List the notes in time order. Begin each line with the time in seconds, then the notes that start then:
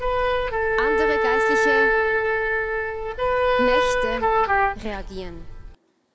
0.00 B4
0.51 A4
3.17 B4
4.21 A4
4.47 G4